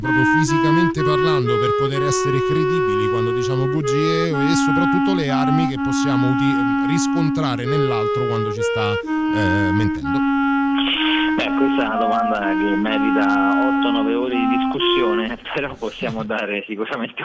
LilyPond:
\new Staff \with { instrumentName = "clarinet" } { \time 4/4 \tempo 4 = 126 dis'4 e'4 fis'4 gis'4 | fis'1 | gis'4 cis'2 c'4 | cis'1 |
gis'2 ais'4 dis'4~ | dis'4 cis'2 dis'4 | cis'4 ais4 dis'4 cis'4~ | cis'2 c'4 f'4 | }